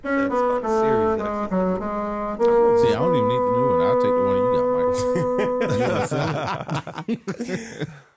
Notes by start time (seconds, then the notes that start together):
0.04 C#4
0.29 B3
0.62 A3
1.17 G#3
1.50 F#3
1.79 G#3
2.38 A#3
2.96 B3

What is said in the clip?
The Xbox Series X is the new one. I'm gonna See, I don't even need the new one. I'll take the one you got, Mike. You wanna sell it?